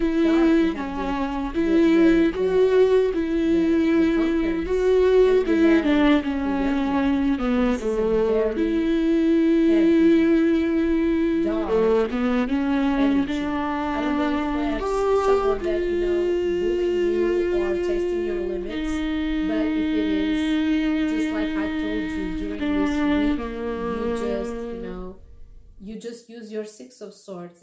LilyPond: \new Staff \with { instrumentName = "viola" } { \time 4/4 \tempo 4 = 77 e'4 cis'4 e'4 fis'4 | e'2 fis'4 e'8 d'8 | cis'4. b8 a4 e'4~ | e'2. a8 b8 |
cis'4 d'2 g'4 | f'1 | dis'1~ | dis'4 d'4 ais2 | }